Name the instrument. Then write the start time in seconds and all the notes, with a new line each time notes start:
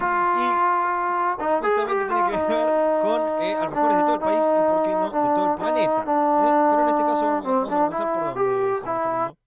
trombone
0.00 F4
1.40 D#4
1.63 G#4
1.87 G4
2.10 F4
2.32 D#4
3.74 D4
4.20 D#4
5.11 D4
5.60 D#4
6.05 D4
7.43 C4
7.69 D4
7.90 E4
8.35 G4
8.85 E4